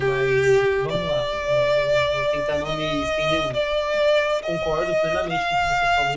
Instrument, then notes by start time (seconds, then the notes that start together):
violin
0.00 G4
0.89 D5
2.65 D#5
3.53 D5
4.42 D#5
5.29 F5